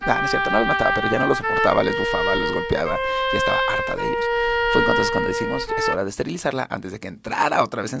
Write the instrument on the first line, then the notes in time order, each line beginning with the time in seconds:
oboe
0.01 G4
1.42 A4
1.69 A#4
2.85 C5
3.96 A#4
5.67 A4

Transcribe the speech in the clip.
no, no es cierto, no los mataba, pero ya no los soportaba, les bufaba, los golpeaba, ya estaba harta de ellos. Fue entonces cuando decimos, es hora de esterilizarla antes de que entrara otra vez en